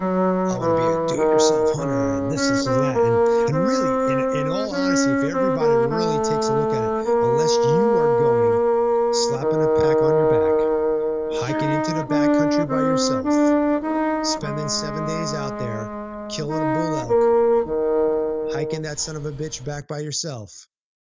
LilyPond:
\new Staff \with { instrumentName = "bassoon" } { \time 4/4 \tempo 4 = 102 fis4 e4 dis4 cis4 | cis'8 c'8 ais4 c'2 | cis'4 c'8 ais8 a2 | ais1 |
dis2.~ dis8 dis'8~ | dis'8 d'4 c'4 d'4 dis'8~ | dis'8 gis2.~ gis8 | dis'4 ais4 dis2 | }